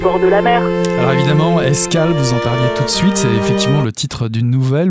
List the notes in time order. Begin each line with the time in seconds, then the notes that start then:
0.00 F3 F4 A4 C5
1.92 A#3 A#4 D5
2.44 A3
2.91 G3 G4 D#5